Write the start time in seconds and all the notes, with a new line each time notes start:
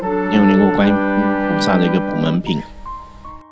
0.00 F#3 D4 A4
0.81 G3 G4 B4